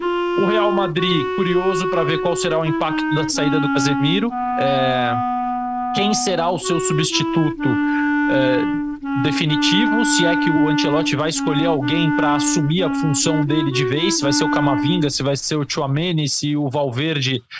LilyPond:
\new Staff \with { instrumentName = "clarinet" } { \time 4/4 \tempo 4 = 127 f'2 fis'2~ | fis'4. e'8 dis'4 cis'4~ | cis'4 b2.~ | b2 fis'4 e'4 |
d'2. cis'4 | d'1 | cis'4 d'2 cis'4 | d'8 e'8 fis'8 e'8 d'2 | }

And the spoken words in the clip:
o Real Madrid, curioso para ver qual será o impacto da saída do Casemiro. É, quem será o seu substituto é, definitivo? Se é que o Ancelotti vai escolher alguém para assumir a função dele de vez, se vai ser o Camavinga, se vai ser o Chouameni, se o Valverde,